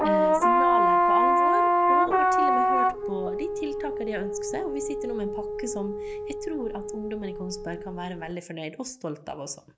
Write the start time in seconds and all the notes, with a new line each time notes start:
0.00 D#4
0.41 F4
2.11 F#4
2.93 G#4